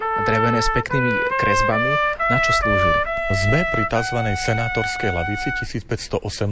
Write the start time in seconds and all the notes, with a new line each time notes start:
0.00 A4
0.89 B4
1.30 C5
1.71 D5
2.18 E5
2.61 D5
3.05 E5
3.93 F#5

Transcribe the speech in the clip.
drevené s peknými kresbami. Na čo slúžili? Sme pri tzv. senátorskej lavici 1518,